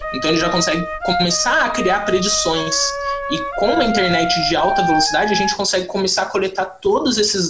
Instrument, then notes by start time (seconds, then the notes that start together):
flute
0.00 D#5
1.00 F5
1.27 D#5
2.53 C#5
3.52 F5
4.55 G5
5.04 G#5